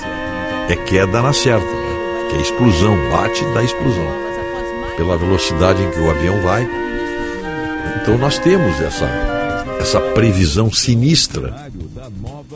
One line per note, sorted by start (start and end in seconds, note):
0.00 0.74 C4
0.00 0.72 D#4
0.00 0.73 D#5
0.00 0.74 A5
0.72 5.21 A#3
0.72 5.17 F4
0.72 5.18 C#5
0.72 5.93 A#5
5.18 5.93 E4
5.18 5.92 G4
5.18 6.68 C5
5.93 6.65 F4
5.93 7.41 F4
5.93 6.67 A5
6.65 7.39 D4
6.65 8.17 A#4
6.65 7.41 A#5
7.40 7.77 D#4
7.40 8.89 D#4
7.40 8.16 G5
7.82 8.17 D4
8.17 8.91 C4
8.17 8.91 C5
8.17 8.90 G#5
8.90 9.65 B3
8.90 9.65 D4
8.90 9.64 D5
8.90 9.27 G5
9.27 9.64 F5
9.64 10.39 C4
9.64 10.39 G4
9.64 10.38 C5
9.64 10.39 D#5